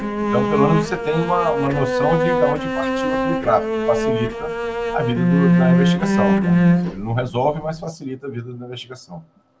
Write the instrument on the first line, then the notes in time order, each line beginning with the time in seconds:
cello
0.00 G#3
0.85 A#3
1.72 B3
2.56 C4
3.45 A3
4.30 A#3
5.15 F3
5.99 G3
6.42 F3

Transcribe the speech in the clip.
Então, pelo menos você tem uma, uma noção de, de onde partiu aquele tráfego. Facilita a vida do, da investigação, né? Ele não resolve, mas facilita a vida da investigação.